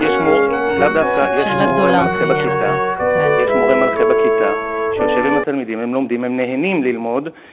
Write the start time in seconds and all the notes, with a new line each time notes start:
0.00 A#3 C#4 F#4 F#5
0.23 G#3 G#4 F5
0.47 A#3 A#4 F#5
0.76 F#3 F#4
0.99 C#4 B4 G#5
1.24 C#5
1.36 D#5
1.47 C#3 F4 C#5
1.77 B4
1.96 F#3 F#4 F#5
2.03 A#4
2.46 C#5
2.97 B3 B4 D5
3.22 A3
3.46 G#3 E4 E5
3.94 A3 A4 C#5
4.95 B3 D4 D5
5.23 G#4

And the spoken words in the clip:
יש מור... לאו דווקא, יש מורה מנחה בכיתה. הזה. כן. יש מורה מנחה בכיתה, שיושב עם התלמידים, הם לומדים, הם נהנים ללמוד,